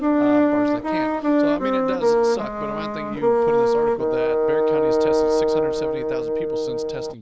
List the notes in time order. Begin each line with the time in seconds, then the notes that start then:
0.00 D4
0.83 D#4
1.22 D4
1.59 C4
2.00 A#3
2.37 G#3
3.20 A#3
3.97 D#3